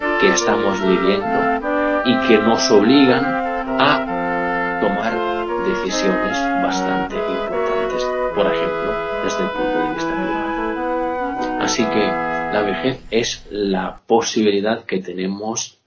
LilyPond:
<<
  \new Staff \with { instrumentName = "flute" } { \time 4/4 \tempo 4 = 148 d''2 e''4 f''4 | d''4 e''2 f''4~ | f''4 e''4 f''2~ | f''4. cis''4 dis''4 f''8~ |
f''8 fis''4 e''2 dis''8~ | dis''8 e''2. fis''8~ | fis''8 gis''2 fis''4.~ | fis''4 e''2. | }
  \new Staff \with { instrumentName = "oboe" } { \time 4/4 a'4 ais'2 a'4 | g'2. a'4 | g'8 a'8 ais'4 a'2~ | a'8 c''4 ais'4 gis'4.~ |
gis'8 ais'4 b'4 cis''4 b'8~ | b'1~ | b'1~ | b'8 a'8 gis'2. | }
  \new Staff \with { instrumentName = "clarinet" } { \time 4/4 f'2 g'4 c'4 | d'4 c'2.~ | c'1~ | c'8 f'2 dis'4 cis'8~ |
cis'4. gis'4 fis'4.~ | fis'8 gis'2. dis'8~ | dis'8 e'2. cis'8 | dis'4 b2. | }
  \new Staff \with { instrumentName = "bassoon" } { \time 4/4 d'8 c'8 ais4 a8 g8 a4 | b4 c'2 a8 ais8 | c'4 c4 f2~ | f8 a4 ais4 c'4 cis'8~ |
cis'8 fis4 gis4 ais4 b8~ | b8 e2 gis4 b8~ | b8 e8 fis8 gis8 a8 b4. | b,4 e2. | }
>>